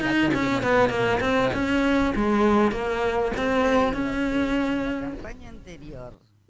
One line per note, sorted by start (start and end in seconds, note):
0.00 0.30 D#4
0.34 0.62 C#4
0.62 0.89 B3
0.89 1.19 A#3
1.20 1.50 C4
1.53 2.13 C#4
2.15 2.71 G#3
2.71 3.31 A#3
3.36 3.93 C4
3.93 5.13 C#4